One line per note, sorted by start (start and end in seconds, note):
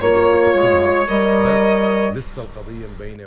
0.00 0.53 A#3
0.00 1.07 F4
0.00 1.07 C#5
0.00 2.16 C#5
0.53 1.07 G#3
1.07 2.15 G3
1.07 2.14 A#4
1.07 2.15 D#5